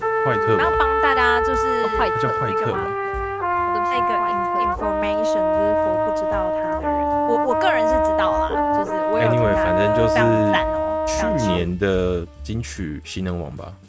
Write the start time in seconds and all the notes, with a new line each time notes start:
0.01 A4
2.73 G4
3.41 F4
4.79 D#4
6.82 D4
7.48 D#4
8.52 D4
8.86 D#4